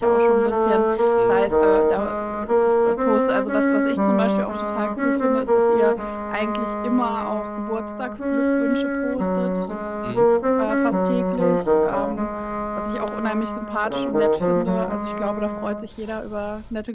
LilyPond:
\new Staff \with { instrumentName = "bassoon" } { \time 4/4 \tempo 4 = 121 ais4 a4 ais4 dis4 | gis4 ais4 c'4 cis'4 | g4 gis4 cis'8 c'8 ais4 | gis1~ |
gis8 cis'2 fis4 gis8~ | gis8 ais8 c'8 cis'8 fis4 f8 dis8 | cis8 gis2.~ gis8 | cis8 dis8 f8 fis8 gis2 | }